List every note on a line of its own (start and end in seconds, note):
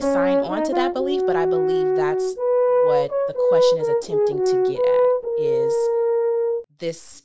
0.00 0.47 C#4
0.48 0.71 D#4
0.71 0.95 F4
0.96 2.36 F#4
2.36 3.08 B4
3.08 3.32 C#5
3.34 3.79 B4
3.79 4.03 A#4
4.08 4.31 G#4
4.31 4.74 F#4
4.74 5.22 B4
5.23 6.64 A#4